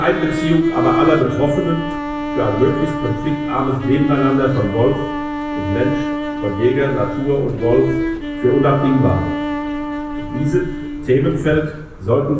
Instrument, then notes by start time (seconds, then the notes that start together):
viola
0.00 D#4
0.62 E4
1.26 D4
3.80 C#4
4.40 D4
7.59 E4
8.20 D4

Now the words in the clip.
Einbeziehung aber aller Betroffenen für ein möglichst konfliktarmes Nebeneinander von Wolf und Mensch, von Jäger, Natur und Wolf für unabdingbar. In diesem Themenfeld sollten